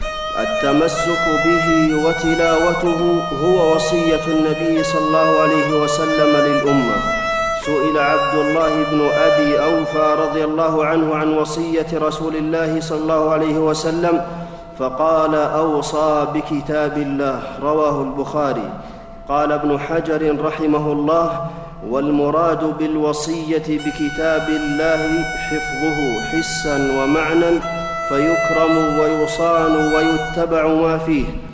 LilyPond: \new Staff \with { instrumentName = "violin" } { \time 4/4 \tempo 4 = 63 dis''4 e''4 fis''4 dis''4~ | dis''4 cis''4 d''4 e''4 | cis''4 d''2 e''4~ | e''1~ |
e''1~ | e''1~ | e''4 fis''2.~ | fis''4 e''2 fis''4 | }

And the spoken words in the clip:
التمسك به وتلاوته هو وصية النبي صلى الله عليه وسلم للأمة. سئل عبد الله بن أبي أوفى رضي الله عنه عن وصية رسول الله صلى الله عليه وسلم فقال أوصى بكتاب الله. رواه البخاري. قال ابن حجر رحمه الله والمراد بالوصية بكتاب الله حفظه حسا ومعنى فيكرم ويصان ويتبع ما فيه